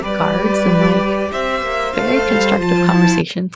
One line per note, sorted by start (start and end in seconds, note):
0.00 1.31 G3
0.00 1.91 G4
0.00 1.30 B4
0.00 1.31 D5
1.31 1.61 C4
1.31 3.21 C5
1.31 1.93 E5
1.61 1.93 A#3
1.93 2.27 A3
1.93 2.58 A4
1.93 2.57 F5
2.28 2.57 G3
2.57 3.21 F3
2.57 2.90 F4
2.57 3.21 A5
2.91 3.21 E4